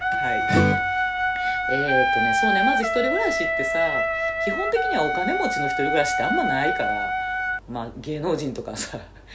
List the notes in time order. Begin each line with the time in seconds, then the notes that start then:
0.00 F#5
1.87 G5
2.82 E5
4.74 F#5